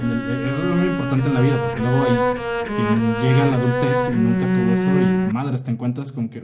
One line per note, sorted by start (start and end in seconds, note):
0.00 1.18 C#4
1.18 1.77 A#3
1.78 2.36 B3
2.36 2.66 A#3
2.68 2.97 G#3
2.97 3.53 A#3
3.53 4.12 B3
4.14 5.31 F#3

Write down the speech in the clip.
eso es lo muy importante en la vida, porque luego hay quien llega a la adultez y nunca tuvo eso y madres te encuentras con que,